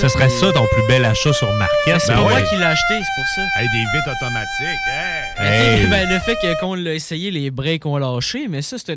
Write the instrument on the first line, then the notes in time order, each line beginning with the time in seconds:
violin
0.00 C5
1.27 D5
2.15 D#5
2.58 F5
3.00 G5
3.84 F5
4.06 G5
5.35 F5
5.78 G5
6.00 F5
6.21 D#5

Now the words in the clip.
Ça serait puis- ça ton plus bel achat sur Market. Ben, c'est Ben pas ouais. moi qui l'ai acheté, c'est pour ça. Hey, des vitres automatiques. Hey. Ben, le fait que qu'on l'a essayé, les breaks ont lâché, mais ça, c'est un